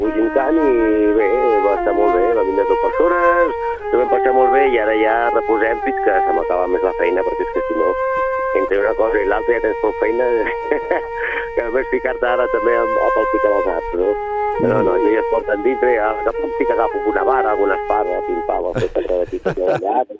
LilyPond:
\new Staff \with { instrumentName = "flute" } { \time 4/4 \tempo 4 = 103 dis'2 gis'4 f'4 | ais'4 c''4 ais'8 gis'8 g'4 | gis'2 g'4 ais'4~ | ais'4 c''2 ais'4~ |
ais'1~ | ais'4 c''2~ c''8 ais'8 | gis'4 ais'4. gis'4. | ais'4 gis'8 g'8 gis'2 | }